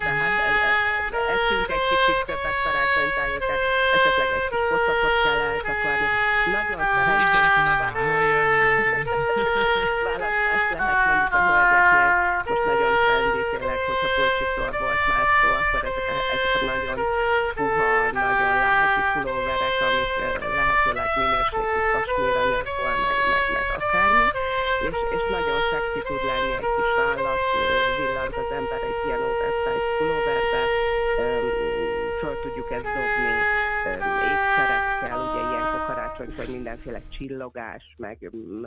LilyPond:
\new Staff \with { instrumentName = "oboe" } { \time 4/4 \tempo 4 = 53 gis'4 ais'8 c''8 cis''4 c''4 | ais'4 gis'4 g'4 a'4 | ais'4 gis'8 fis'8 f'4 ais'4 | c''4 d''4 c''4 ais'8 a'8 |
g'4 c''4 d''8 e''8 a'8 b'8 | cis''4 d''8 c''8 ais'4 c''8 ais'8 | c''4 ais'2.~ | ais'4 gis'4 g'4 dis'4 | }